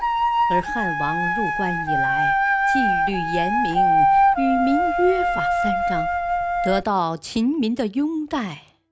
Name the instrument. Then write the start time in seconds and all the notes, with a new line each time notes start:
flute
0.00 A#5
0.63 G#5
1.86 G5
3.11 G#5
3.74 G5
4.35 F5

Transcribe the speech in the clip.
而汉王入关以来，纪律严明，与民约法三章，得到秦民的拥戴。